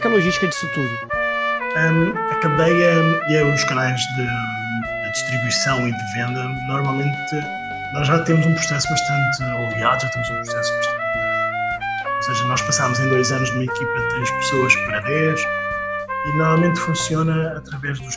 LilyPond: \new Staff \with { instrumentName = "trumpet" } { \time 4/4 \tempo 4 = 112 d''4 cis''4 d''4 b'4 | a'4 d''4 e''4 fis''4~ | fis''4 e''2 fis''4~ | fis''2.~ fis''8 e''8~ |
e''8 f''4 e''2 d''8~ | d''8 e''4 f''8 g''8 cis''4 d''8~ | d''4. ais'4 c''4 d''16 dis''16 | d''2 c''2 | }